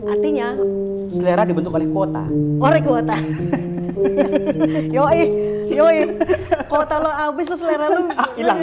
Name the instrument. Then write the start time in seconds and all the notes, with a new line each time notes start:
tuba
0.00 G#3
0.55 G3
1.11 F3
1.69 D#3
2.26 D3
2.80 D#3
3.38 F3
3.95 G3
4.51 D#3
5.07 G#3